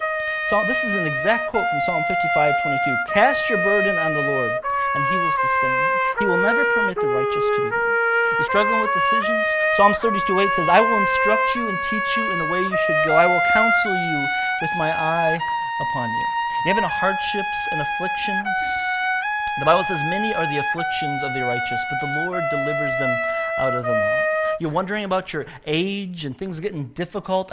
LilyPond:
\new Staff \with { instrumentName = "trumpet" } { \time 4/4 \tempo 4 = 78 dis''2 f''2 | dis''2 cis''4 c''4 | ais'4 gis'4 ais'4 c''8 cis''8 | dis''4 cis''4 c''4 cis''4~ |
cis''8 dis''8 f''4 fis''4 gis''4 | ais''2 gis''2 | fis''4 gis''2 fis''4~ | fis''4 e''2 dis''4 | }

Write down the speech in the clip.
So this is an exact quote from Psalm 55, 22. Cast your burden on the Lord, and he will sustain you. He will never permit the righteous to be moved. You're struggling with decisions? Psalms 32, 8 says, I will instruct you and teach you in the way you should go. I will counsel you with my eye upon you. You having hardships and afflictions? The Bible says, Many are the afflictions of the righteous, but the Lord delivers them out of them all. You're wondering about your age and things getting difficult.